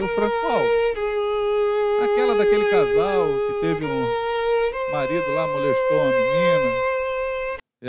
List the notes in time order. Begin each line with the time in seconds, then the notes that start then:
0.00 A#4
0.94 G#4
3.81 A#4
4.72 C5